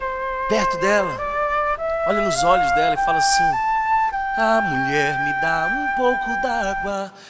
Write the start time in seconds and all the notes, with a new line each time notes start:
0.00 C5
1.17 D5
1.77 E5
2.35 F5
2.95 G5
3.51 A5
4.11 G5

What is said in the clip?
perto dela, olha nos olhos dela e fala assim: Ah, mulher, me dá um pouco d'água,